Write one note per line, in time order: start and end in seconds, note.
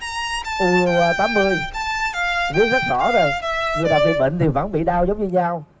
0.00 0.43 A#5
0.44 0.85 A5
0.85 1.71 G5
1.73 2.13 A5
2.13 2.52 F5
2.52 2.95 G5
3.00 3.42 F5
3.42 3.84 E5
3.84 4.26 D5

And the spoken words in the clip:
U80 viết rất rõ rồi. Người nào bị bệnh thì vẫn bị đau giống như nhau,